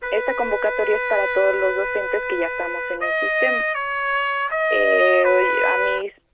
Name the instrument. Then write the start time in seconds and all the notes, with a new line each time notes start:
trumpet
0.02 B4
3.00 D#5
3.74 C#5
4.50 D#5
5.24 B4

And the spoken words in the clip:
Esta convocatoria es para todos los docentes que ya estamos en el sistema eh, a mí